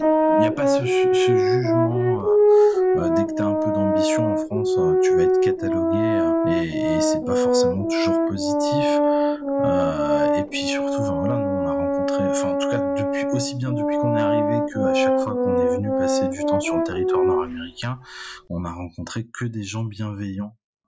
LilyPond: \new Staff \with { instrumentName = "horn" } { \time 4/4 \tempo 4 = 110 dis'4 cis'8 fis'4. e'8 fis'8 | gis'4 fis'8 e'8 dis'2~ | dis'16 fis'2 e'4.~ e'16~ | e'16 dis'4 b4 e'4 d'8.~ |
d'4~ d'16 cis'4 d'4 cis'8.~ | cis'1~ | cis'4 d'2 c'4 | b4 c'4 d'8 e'8 fis'4 | }